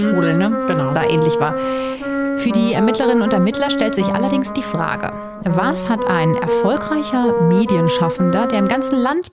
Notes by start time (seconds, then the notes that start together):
0.01 C#4
0.49 C4
0.99 A#3
1.47 C4
2.00 C#4
2.48 G3
2.73 A3
3.00 A#3
3.24 C4
3.50 C#4
3.97 G3
4.44 G#3
5.47 F#3
5.95 B3
6.45 A#3
6.71 G#3
7.21 A#3
7.64 B3
8.16 C4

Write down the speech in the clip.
mhm, Frodel, ne? Genau. Dass da ähnlich war. Für die Ermittlerinnen und Ermittler stellt sich allerdings die Frage, was hat ein erfolgreicher Medienschaffender, der im ganzen Land